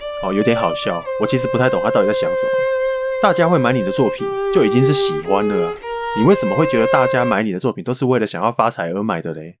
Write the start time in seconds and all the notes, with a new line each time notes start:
0.00 D5
1.05 C5
4.18 G4
5.24 G#4
5.82 A#4
6.29 C5